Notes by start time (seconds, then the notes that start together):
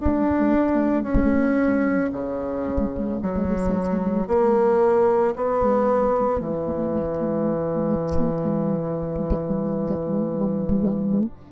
0.00 D4
1.03 C#4
2.12 C#3
3.22 F#3
4.27 A#3
5.36 B3
6.39 E3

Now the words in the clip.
pernah melukaimu berulang kali, atau dia yang baru saja melukaimu, dia yang mungkin pernah meremehkanmu, mengecilkanmu, tidak menganggapmu, membuangmu,